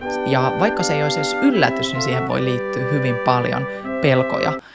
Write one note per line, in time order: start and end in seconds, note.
0.00 1.54 B3
0.00 1.53 D4
0.00 1.93 G4
0.00 0.77 G5
0.79 1.52 F5
1.52 2.31 C4
1.52 1.91 E4
1.52 2.29 E5
1.94 2.12 F4
1.94 2.29 A4
2.12 2.31 F#4
2.29 3.83 G3
2.29 4.59 G4
2.29 3.83 B4
2.29 3.83 D5
3.83 4.59 C4
3.83 4.59 C5
3.83 4.59 E5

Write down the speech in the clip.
Ja vaikka se ei olisi edes yllätys, niin siihen voi liittyä hyvin paljon pelkoja,